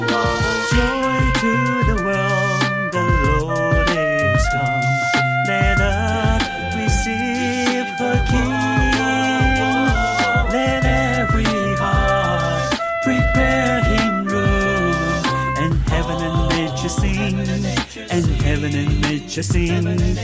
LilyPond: \new Staff \with { instrumentName = "trumpet" } { \time 4/4 \tempo 4 = 122 ais'2 c''2 | d''2 c''4 d''4 | dis''4 f''2. | g''1~ |
g''4~ g''16 gis''4 g''4.~ g''16~ | g''16 f''4 e''2 d''8.~ | d''2 e''2~ | e''4 d''2 c''4 | }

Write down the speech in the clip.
nature sing.